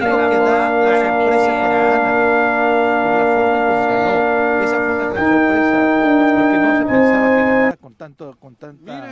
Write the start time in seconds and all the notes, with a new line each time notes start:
0.00 A#3 D4 A#4 F5
5.15 D#4 G5
6.02 D4
6.87 C4 C5 G#5